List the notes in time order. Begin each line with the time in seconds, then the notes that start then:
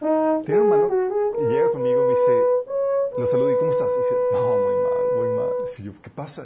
0.01 D#4
0.48 G#4
0.89 F#4
1.10 G#4
1.33 A#4
1.76 B4
2.66 C#5
3.11 B4